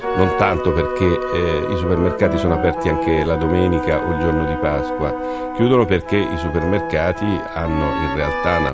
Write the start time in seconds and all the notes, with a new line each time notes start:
0.00 A#3 F#4 C#5 F#5
0.54 B3 B4 D#5
1.91 A3
2.18 G3 E4 E5
2.44 F#3 D#4 F#5
2.72 E3 E4 G#5
3.26 B3 D#4 F#5
5.99 E4 G#5
6.54 E3
7.12 E4
7.62 C#4 C#5 A5
8.17 B3 D5 G#5